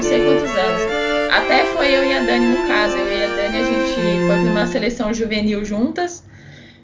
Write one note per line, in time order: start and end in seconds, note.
0.00 0.44 D3
0.00 0.44 F4
0.00 0.47 A4
0.00 0.44 D5
0.44 0.89 A3
0.44 1.31 A4
0.44 0.90 C#5
0.44 0.87 E5
0.87 1.32 D4
0.87 1.33 D5
0.87 1.30 F5
1.30 1.76 E4
1.30 1.76 G4
1.30 2.64 C5
1.30 1.74 G5
1.76 3.51 F4
1.76 2.44 F4
1.76 3.08 A5
2.44 2.65 E4
2.65 2.86 D4
2.65 3.51 D5
2.86 3.07 C4
3.08 3.52 A#3
3.08 3.95 G5
3.51 3.95 C4
3.51 3.95 E4
3.51 4.82 C5
3.96 4.84 F3
3.96 4.84 F4
3.96 4.84 A5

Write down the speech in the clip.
sei quantos anos. Até foi eu e a Dani no caso. Eu e a Dani a gente foi para uma seleção juvenil juntas.